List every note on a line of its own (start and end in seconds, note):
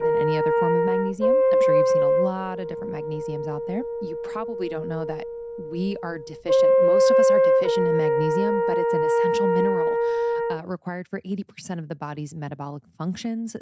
0.00 1.16 A#4
1.20 2.36 C5
2.36 6.46 A#4
6.46 7.63 C5
7.63 10.57 A#4